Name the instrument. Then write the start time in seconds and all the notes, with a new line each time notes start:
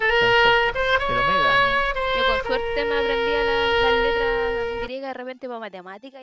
oboe
0.00 A#4
0.75 C5
0.99 C#5
1.94 C5
2.44 A#4